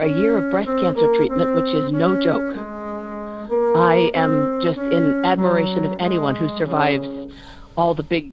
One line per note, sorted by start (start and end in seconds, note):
0.00 0.63 C#4
0.65 0.95 C4
0.95 1.26 A#3
1.28 1.91 C4
1.91 2.54 C#4
2.54 3.48 G#3
3.48 4.11 A#3
4.13 4.75 C4
4.75 5.36 C#4
5.36 5.99 F#3
6.00 6.63 G#3
6.63 7.26 C#3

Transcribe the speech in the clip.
a year of breast cancer treatment, which is no joke. I am just in admiration of anyone who survives all the big